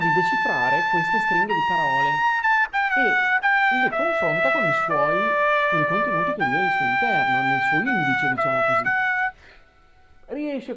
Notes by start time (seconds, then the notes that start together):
0.00 A5
1.48 A#5
2.42 A5
2.73 G5
2.90 F#5
3.42 G5
3.91 E5
4.89 D5
6.39 G5
7.85 F#5
8.36 E5
8.84 F#5